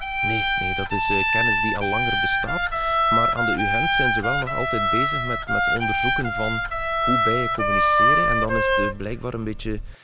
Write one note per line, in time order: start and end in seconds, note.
0.00 0.89 G5
0.90 1.79 A5
1.80 2.47 G5
2.47 2.69 F5
2.71 3.36 E5
3.36 3.57 F5
3.57 4.22 G5
4.22 4.44 F5
4.45 5.45 E5
5.47 5.79 F5
5.79 6.23 G5
6.23 6.68 F5
6.70 7.58 E5
7.58 8.47 D5
8.48 8.92 C5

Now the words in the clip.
Nee, nee, dat is uh, kennis die al langer bestaat. Maar aan de UGent zijn ze wel nog altijd bezig met, met onderzoeken van hoe bijen communiceren. En dan is het blijkbaar een beetje